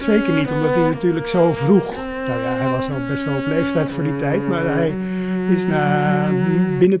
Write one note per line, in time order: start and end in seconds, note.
0.00 0.45 C#4
0.45 0.93 B3
0.93 1.91 A#3
1.95 2.92 C4
2.92 3.90 C#4
3.90 4.88 C#3
4.88 6.85 F#3